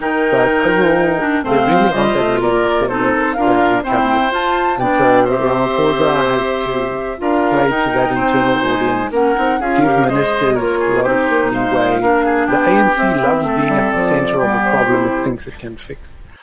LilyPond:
<<
  \new Staff \with { instrumentName = "flute" } { \time 4/4 \tempo 4 = 125 g''2. f''4 | dis''4 d''4 c''8 ais'16 c''16 f''4 | g''4 a''4 g''4 e''4~ | e''2. f''4 |
g''2 gis''4 fis''4 | f''4 dis''4 cis''4 c''4 | f''2 g''4 e''4~ | e''4 d''4. c''4. | }
  \new Staff \with { instrumentName = "oboe" } { \time 4/4 ais'2. c''4~ | c''4 ais'4 a'4 ais'4 | c''2 d''4 c''4~ | c''2. ais'4~ |
ais'4 c''2 ais'4 | gis'8 ais'8 c''4 ais'8 gis'8 g'4 | c''4 ais'8 gis'8 g'2 | a'2 g'2 | }
  \new Staff \with { instrumentName = "clarinet" } { \time 4/4 dis'2~ dis'8 d'8 c'4 | f'2 dis'4 f'4 | c'4 f'4 d'4 g'4~ | g'2. f'4 |
dis'2. cis'8 dis'8 | f'8 g'8 gis'4 f'4 dis'4~ | dis'4 d'2 c'4~ | c'2 b4 e'4 | }
  \new Staff \with { instrumentName = "bassoon" } { \time 4/4 dis2 dis'4 a8 f8 | g8 a8 ais4 c'4 d'4 | e'4 f'4 b4 c'4~ | c'2. d'4 |
dis'4 c'4 gis4 ais8 c'8 | cis'4 gis4 ais4 c'8 ais8 | gis4 ais4 b4 c'8 b8 | a8 g8 f4 g4 c4 | }
>>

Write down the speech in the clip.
But overall, there really aren't that many reformers uh, in cabinet. And so Ramaphosa has to play to that internal audience, give ministers a lot of leeway. The ANC loves being at the center of a problem it thinks it can fix.